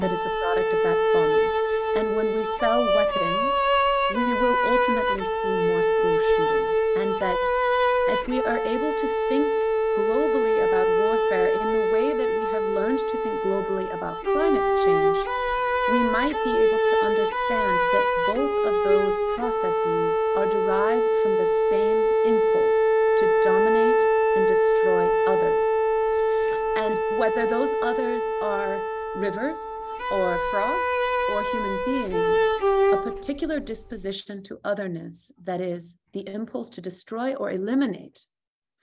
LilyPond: \new Staff \with { instrumentName = "violin" } { \time 4/4 \tempo 4 = 58 a'2~ a'8 d''8 cis''4 | b'4 a'2 b'4 | a'1~ | a'4.~ a'16 g'4 b'4 a'16~ |
a'8. b'4 gis'4 a'4~ a'16~ | a'1~ | a'1~ | a'4 b'2 a'8 g'8 | }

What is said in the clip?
that is the product of that bombing. And when we sell weapons, we will ultimately see more school shootings. And that if we are able to think globally about warfare in the way that we have learned to think globally about climate change, we might be able to understand that both of those processes are derived from the same impulse to dominate and destroy others. And whether those others are rivers or frogs or human beings, a particular disposition to otherness, that is, the impulse to destroy or eliminate,